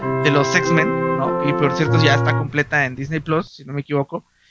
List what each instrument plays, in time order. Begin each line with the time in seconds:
0.00 tuba C3, trombone E4, horn G4, trumpet C5
0.62 tuba E3, trombone C4
1.22 tuba F3, horn F4, trumpet A4
1.83 tuba A#2, trombone C#4, trumpet A#4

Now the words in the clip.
de los X-Men, ¿no? Que por cierto ya está completa en Disney Plus, si no me equivoco.